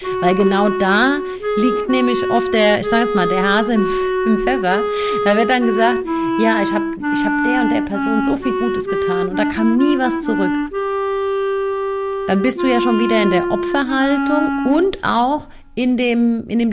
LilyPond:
\new Staff \with { instrumentName = "clarinet" } { \time 4/4 \tempo 4 = 129 fis'2. gis'4 | fis'2 gis'2 | fis'2 gis'2 | fis'4 e'2 d'4~ |
d'4 cis'4 fis'4 g'4 | d'8 e'8 f'8 e'8 d'4 g'4~ | g'2. f'4~ | f'4.~ f'16 dis'16 cis'2 | }